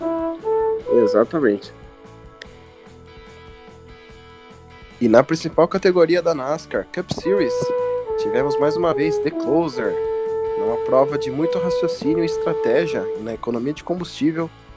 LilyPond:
\new Staff \with { instrumentName = "horn" } { \time 4/4 \tempo 4 = 145 e'4 a'4 b'4 a'4~ | a'1~ | a'1~ | a'1~ |
a'4. b'2 a'8~ | a'4. gis'4 e'4 a'8~ | a'2.~ a'8 b'8~ | b'4 a'2. | }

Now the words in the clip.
Exatamente. E na principal categoria da NASCAR, Cup Series, tivemos mais uma vez The Closer, numa prova de muito raciocínio e estratégia e na economia de combustível,